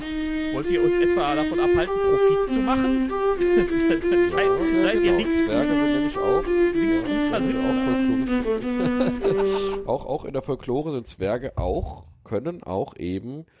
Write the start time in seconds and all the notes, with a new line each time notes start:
0.00 D#4
0.64 F4
1.26 D#4
1.53 F4
1.86 G4
2.47 C4
3.08 G4
3.38 F4
3.69 E4
4.02 F4
4.31 G4
4.59 E4
4.91 F4
5.24 E4
5.50 D4
6.13 G4
6.45 F4
6.74 E4
7.05 D4
7.37 C4
8.27 B3
8.44 A3
8.62 B3
9.21 G3